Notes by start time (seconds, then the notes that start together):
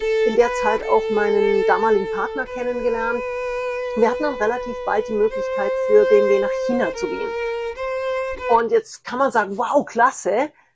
0.00 A4
0.39 B4
0.82 A4
2.46 B4
5.30 C5
6.93 A#4
7.75 C5
8.37 B4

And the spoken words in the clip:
in der Zeit auch meinen damaligen Partner kennengelernt. Wir hatten dann relativ bald die Möglichkeit für BMW nach China zu gehen. Und jetzt kann man sagen, wow, klasse.